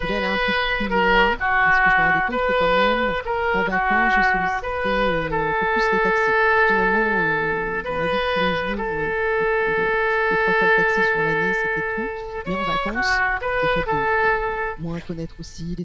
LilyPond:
\new Staff \with { instrumentName = "oboe" } { \time 4/4 \tempo 4 = 130 b'2 ais'4 fis'4~ | fis'4 b'2 ais'4 | fis'2 b'4. a'8~ | a'1~ |
a'4 b'2 a'4~ | a'1~ | a'2. cis''4 | fis'4 b'4 a'2 | }